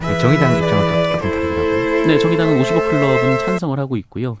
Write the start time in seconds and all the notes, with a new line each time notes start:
0.00 E3 G#4 B4 E5
0.61 D5
1.19 A3 E4 A4 C5
2.40 C5 E5